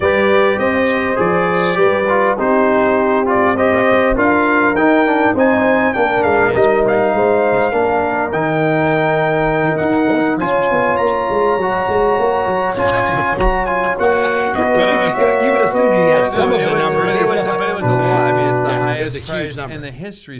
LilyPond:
<<
  \new Staff \with { instrumentName = "trumpet" } { \time 4/4 \tempo 4 = 101 d''4 dis''4 d''2 | c''4. d''8 dis''4 f''4 | g''4 gis''4 g''8 f''8 dis''8 f''8~ | f''2 g''2~ |
g''8 fis''4 gis''4 ais''4.~ | ais''4. gis''4 ais''8 gis''8 fis''8~ | fis''8 dis''4 e''4 dis''4 cis''8~ | cis''2 b'2 | }
  \new Staff \with { instrumentName = "horn" } { \time 4/4 b'4 c''2 b'4 | g'2 c''4 ais'4~ | ais'4 c''4 ais'2 | c''4 ais'2.~ |
ais'4. cis''2~ cis''8~ | cis''1~ | cis''8 b'4 cis''4 b'4 ais'8~ | ais'2 fis'2 | }
  \new Staff \with { instrumentName = "trombone" } { \time 4/4 g'2 gis'4 g'8 f'8 | dis'4. f'8 g'4 f'4 | dis'8 d'8 dis'4 d'4 dis'4~ | dis'4 d'4 dis'2~ |
dis'4. f'2 fis'8~ | fis'4. f'4 fis'8 f'8 fis'8~ | fis'1~ | fis'2 d'2 | }
  \new Staff \with { instrumentName = "tuba" } { \time 4/4 g4 c'4 f4 g4 | c'2. d'4 | dis'4 c'4 ais8 gis8 g4 | gis4 ais4 dis2~ |
dis8 dis'4 cis'8 b8 ais8 gis8 fis8 | gis8 ais8 fis8 cis'4 fis4 ais8~ | ais8 b4 ais4 b4 fis8~ | fis2 b,2 | }
>>